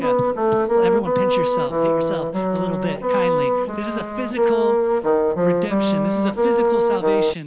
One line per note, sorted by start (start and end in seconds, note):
0.00 0.33 B3
0.35 0.68 A3
0.68 1.01 A#3
1.04 1.69 B3
1.69 2.32 E3
2.32 2.99 F#3
3.01 3.66 B3
3.66 4.33 G#3
4.35 5.02 A#3
5.03 5.35 D#3
5.35 5.68 F3
5.68 6.35 G3
6.35 7.00 A#3
7.00 7.33 D#3